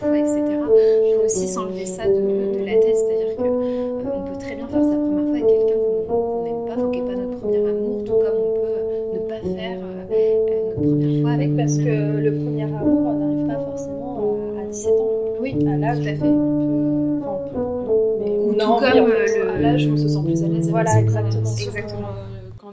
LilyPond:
\new Staff \with { instrumentName = "tuba" } { \time 4/4 \tempo 4 = 89 d'4 a4 fis4 g4 | a4 b4 cis'4 d'4 | a4 ais4 b4 gis4 | a2 fis4 a4 |
d2. d'4 | cis'4 gis4 a4 d4 | d'4. cis'8 b8 a8 gis4 | a4 d4 e4 a,4 | }